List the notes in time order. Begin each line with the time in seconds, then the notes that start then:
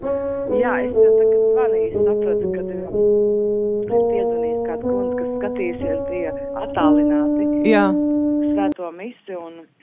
0.02 C#4
0.49 B3
0.93 A3
1.93 G#3
2.41 F#3
2.91 G#3
3.89 A#3
4.82 B3
5.80 C#4
6.79 D4